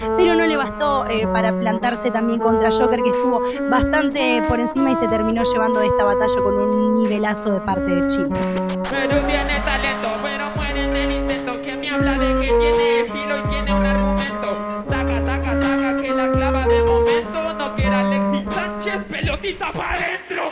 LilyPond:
\new Staff \with { instrumentName = "bassoon" } { \time 4/4 \tempo 4 = 101 a4 gis4 fis4 gis4 | a4 b4 cis'4 dis'4 | e'4 b2. | gis4 cis'4 fis4 cis4 |
gis2 cis2 | cis'8 c'8 ais4 gis4 g4 | gis4 cis4 cis'4 c'4 | ais4 gis4 g4 gis4 | }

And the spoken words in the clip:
pero no le bastó eh, para plantarse también contra Joker, que estuvo bastante por encima y se terminó llevando esta batalla con un nivelazo de parte de Chile. Perú tiene talento, pero muere en el intento. Que me habla de que tiene estilo y tiene un argumento. Taca, taca, taca, que la clava de momento. No quiera Alexis Sánchez, pelotita para adentro.